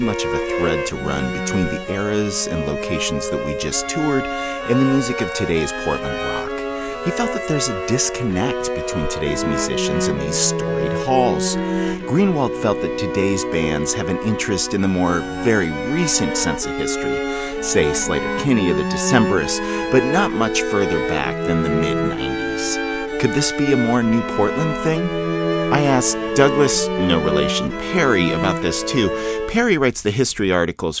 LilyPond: <<
  \new Staff \with { instrumentName = "violin" } { \time 4/4 \tempo 4 = 65 cis''4 fis''4 dis''2 | f''4 fis''4 gis''8 fis''8 e''4~ | e''4 dis''4 e''8 dis''8 cis''4~ | cis''4 b'2. |
fis''2 f''4 fis''4 | a''4 gis''4 fis''4 e''4 | g''4 fis''4 e''4 d''4 | cis''4 d''4 e''4 cis''4 | }
  \new Staff \with { instrumentName = "violin" } { \time 4/4 ais'8 c''8 cis''2 c''4 | cis''2 dis''4 cis''4~ | cis''4 b'2. | ais'4 fis'2.~ |
fis'4 b'8 ais'8 gis'4 a'8 b'8 | cis''4 b'4 a'4 gis'4 | a'2 b'4 gis'4 | a'2 b'4. a'8 | }
  \new Staff \with { instrumentName = "viola" } { \time 4/4 f'4 ais'4 gis'2~ | gis'4 ais'4 gis'2 | fis'2 e'8 fis'8 gis'4 | fis'8 e'8 dis'2. |
cis'4 d'4 cis'2 | fis'4 e'4. dis'8 e'4~ | e'4 d'4 b4 e'4~ | e'4 fis'4 e'2 | }
  \new Staff \with { instrumentName = "cello" } { \time 4/4 ais4 fis4 gis2 | cis'4 c'8 ais8 c'4 cis'8 b8 | ais4 b8 ais8 gis8 fis8 e4 | fis4 b,2 b4 |
ais4 b4 cis'4 a8 gis8 | fis4 gis8 a8 b4 e4 | cis'4 d'4 gis4 e4 | a8 gis8 fis4 gis8 e8 a4 | }
>>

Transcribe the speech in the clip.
much of a thread to run between the eras and locations that we just toured and the music of today's Portland rock. He felt that there's a disconnect between today's musicians and these storied halls. Greenwald felt that today's bands have an interest in the more very recent sense of history, say Sleater-Kinney or the Decemberists, but not much further back than the mid 90s. Could this be a more New Portland thing? I asked Douglas, no relation, Perry about this too. Perry writes the history articles